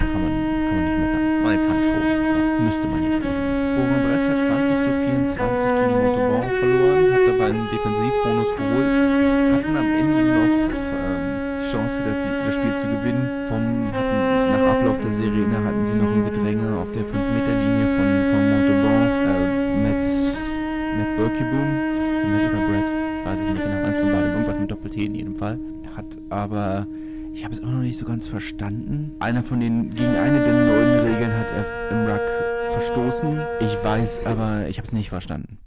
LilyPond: \new Staff \with { instrumentName = "cello" } { \time 4/4 \tempo 4 = 56 dis'2. cis'4~ | cis'4 b4 fis'4 gis'4 | cis'4 dis'4 cis'2~ | cis'4 c'4 gis2 |
cis'2. dis'4~ | dis'2 d'4 dis'4~ | dis'1 | d'4 ais2. | }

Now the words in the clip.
Kann man, kann man nicht meckern. Man kann schon, aber müsste man jetzt nicht unbedingt. Bourg-en-Bresse hat 20 zu 24 gegen Montauban verloren, hat dabei einen Defensivbonus geholt hatten am Ende noch ähm, die Chance, das, das Spiel zu gewinnen. Vom hatten nach Ablauf der Serie hatten sie noch ein Gedränge auf der 5 Meter Linie von von Montauban äh, mit Matt Berkeboom. Heißt der Matt oder Brad? Ich weiß es nicht genau, eins von beidem, irgendwas mit Doppel-T in jedem Fall. Hat aber, ich habe es immer noch nicht so ganz verstanden. Einer von den, gegen eine der neuen Regeln hat er im Ruck verstoßen. Ich weiß, aber ich habe es nicht verstanden.